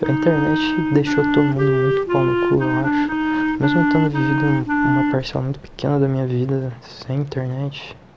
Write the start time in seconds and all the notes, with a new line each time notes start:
0.00 D#4
1.03 D4
1.56 G4
2.06 F4
2.57 D#4
2.82 D4
3.07 D#4
3.59 D4
4.11 D#4
4.65 D4